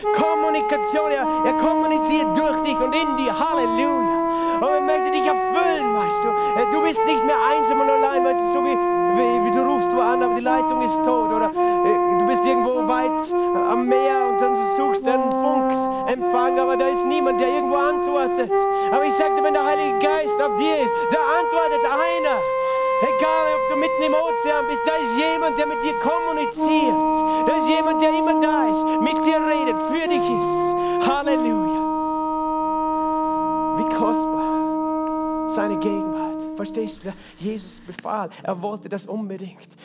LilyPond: \new Staff \with { instrumentName = "saxophone" } { \time 4/4 \tempo 4 = 52 gis'4 dis'2 e'4 | fis'4 gis'4 a'4 f'4~ | f'4 dis'4 f'4 dis'8 f'8 | g'4 c'4 f'2 |
g'4. gis'8 ais'4 c''4~ | c''4 ais'2 dis'4~ | dis'2 f'4 dis'4~ | dis'1 | }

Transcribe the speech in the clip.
Kommunikation, er, er kommuniziert durch dich und in dir. Halleluja. Und er möchte dich erfüllen, weißt du. Äh, du bist nicht mehr einsam und allein, weißt du, so wie, wie, wie du rufst wo an, aber die Leitung ist tot. Oder äh, du bist irgendwo weit am Meer und dann suchst einen Funksempfang, aber da ist niemand, der irgendwo antwortet. Aber ich sagte, wenn der Heilige Geist auf dir ist, da antwortet einer. Egal, ob du mitten im Ozean bist, da ist jemand, der mit dir kommuniziert. Da ist jemand, der immer da ist, mit dir redet, für dich ist. Halleluja. Wie kostbar seine Gegenwart. Verstehst du? Jesus befahl, er wollte das unbedingt.